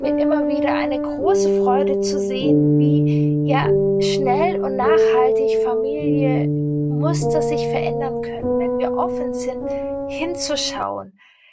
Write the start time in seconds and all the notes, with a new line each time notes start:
0.02 D4
1.21 G3
2.41 D3
3.62 G3
4.81 A3
5.99 D3
7.21 A#3
8.42 B3
9.60 C#4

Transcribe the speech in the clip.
mir immer wieder eine große Freude zu sehen, wie ja schnell und nachhaltig Familie Muster sich verändern können, wenn wir offen sind, hinzuschauen,